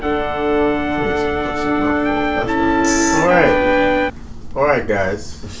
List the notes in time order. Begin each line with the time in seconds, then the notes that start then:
0.00 D3 D4 A4 F#5
1.63 D4
2.04 G5
2.45 C#4 E4 A5
3.27 B3 D4 B4 G5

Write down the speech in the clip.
I'm trying to get some pussy. My fault. That's what I'm. Doing. All right. All right, guys.